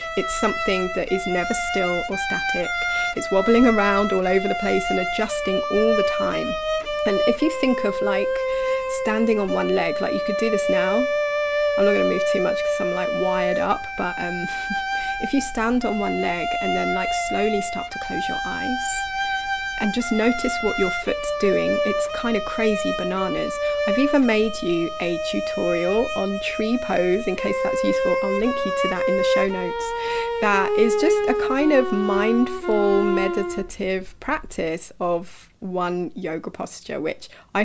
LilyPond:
\new Staff \with { instrumentName = "violin" } { \time 4/4 \tempo 4 = 57 e''4 f''4 g''8 f''8 e''4 | f''4 d''4 dis''8 d''8 c''4~ | c''4 d''2.~ | d''4 g''2 f''4~ |
f''4 g''2 f''4 | d''4 dis''4 d''4 dis''4~ | dis''2 c''4 cis''8 c''8 | ais'4 gis'4 fis'4 f'4 | }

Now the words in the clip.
It's something that is never still or static, it's wobbling around all over the place and adjusting all the time. And if you think of like standing on one leg, like you could do this now. I'm not going to move too much because I'm like wired up, but um, if you stand on one leg and then like slowly start to close your eyes, and just notice what your foot's doing. It's kind of crazy bananas. I've even made you a tutorial on tree pose in case that's useful. I'll link you to that in the show notes. That is just a kind of mindful, meditative practice of one yoga posture, which I